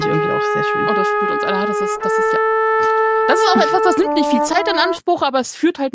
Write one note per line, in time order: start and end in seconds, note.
0.00 2.00 G#4
2.00 4.00 A4
4.02 4.50 D4
4.50 4.99 E4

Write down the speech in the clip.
ich irgendwie auch sehr schön. Und das spürt uns einer. Das ist, das ist ja. Das ist auch etwas, das nimmt nicht viel Zeit in Anspruch, aber es führt halt